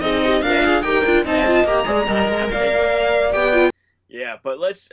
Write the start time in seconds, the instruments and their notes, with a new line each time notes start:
0.00 cello C4, viola D#4, horn G#4, violin D#5
0.23 horn G4
0.41 cello D4, horn F4, viola A#4, violin F5
0.63 viola G#4
0.81 cello D#4, viola G4, horn A#4, violin G5
1.05 cello D4, viola F4
1.24 cello C4, viola D#4, horn D#5, violin A5
1.46 viola F4
1.63 cello A#3, viola G4, violin A#5
1.85 cello G#3, viola G#4, horn D5
2.06 cello G3, viola A#4, horn D#5
2.29 cello G#3
2.51 cello A#3, horn D5, violin F5
3.32 cello B3, viola G4, violin G5
3.53 viola F4